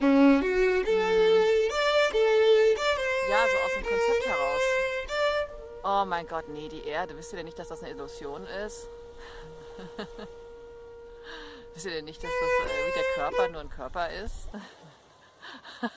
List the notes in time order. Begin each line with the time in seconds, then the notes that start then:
0.00 C#4
0.41 F#4
0.85 A4
1.69 D5
2.12 A4
2.77 D5
2.97 C5
3.84 A#4
4.20 C5
5.08 D5
5.49 A#4
12.24 B4
12.67 C5
13.31 B4